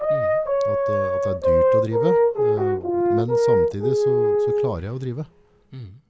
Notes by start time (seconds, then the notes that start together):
0.00 D#5
0.46 C#5
1.42 C5
1.92 A#4
2.35 G#4
2.57 F#4
2.83 F4
3.28 A#4
3.79 G#4